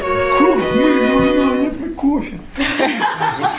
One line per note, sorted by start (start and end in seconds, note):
0.00 0.57 A#3
0.00 1.69 F#4
0.00 0.56 C#5
0.56 1.72 B3
0.56 1.68 B4
0.56 1.72 D#5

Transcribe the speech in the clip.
Он говорит, мы говно, нет, мы кофе.